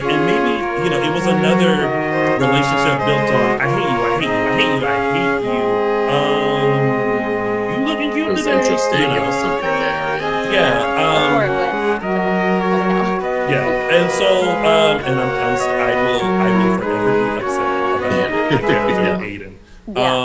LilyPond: <<
  \new Staff \with { instrumentName = "trumpet" } { \time 4/4 \tempo 4 = 100 cis''2. dis''4 | f''4 dis''4 cis''4 dis''4 | f''4 dis''2.~ | dis''2. f''4 |
g''4 gis''4 f''4 fis''4 | dis''4 cis''4 dis''2 | f''4 fis''4 dis''4 cis''4 | b'4 cis''4 dis''4 e''8 dis''8 | }
  \new Staff \with { instrumentName = "violin" } { \time 4/4 gis'4 ais'2~ ais'8 c''8 | cis''4 c''4 ais'4 gis'4~ | gis'1~ | gis'2 c''4 cis''4~ |
cis''4 dis''4 cis''4 fis'8 gis'8 | ais'2 b'2~ | b'4 cis''4. b'8 ais'4 | gis'4 fis'4. gis'16 ais'16 b'4 | }
  \new Staff \with { instrumentName = "saxophone" } { \time 4/4 f'2 fis'2 | gis'4. fis'8 f'4 dis'4 | cis'4 c'2.~ | c'2 gis'2 |
ais'4 gis'2 cis'4 | fis'1 | gis'4 fis'2~ fis'8 e'8 | dis'4 cis'4 b8 dis'8 gis'4 | }
  \new Staff \with { instrumentName = "cello" } { \time 4/4 cis'4 ais4 fis4 dis4 | cis4 gis4 ais4 c'4 | cis'4 gis2.~ | gis2. cis'4 |
c'8 ais8 c'4 cis'8 b8 ais8 gis8 | fis2 b4 ais4 | gis4 ais4 b4 fis4 | gis4 ais4 b8 ais8 gis8 fis8 | }
>>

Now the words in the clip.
and maybe you know it was another relationship built on I hate you, I hate you, I hate you, I hate you. Um, you looking cute it was today, interesting. you know? It was something there. Yeah. yeah, um, Before it went to hol- holy hell. yeah and so um and i'm i'm st- i will i will forever be upset about Yeah. the character of Yeah. aiden Yeah,